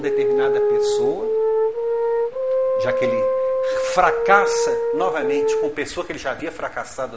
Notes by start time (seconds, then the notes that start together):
0.00 G#4
1.18 A4
1.73 A#4
2.31 C5
4.03 A#4
5.18 A4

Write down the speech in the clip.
determinada pessoa, já que ele fracassa novamente com pessoa que ele já havia fracassado